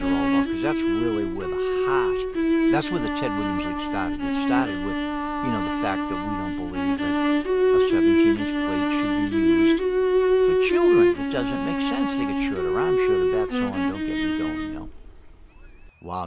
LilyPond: \new Staff \with { instrumentName = "viola" } { \time 4/4 \tempo 4 = 129 cis'4 e'2 fis'4~ | fis'4 e'4 d'2~ | d'4 cis'4 d'2~ | d'2~ d'8 cis'8 d'4 |
fis'4 e'4 d'2 | e'4 fis'2 f'4 | cis'2. fis'4~ | fis'4 b8 cis'8 dis'2 | }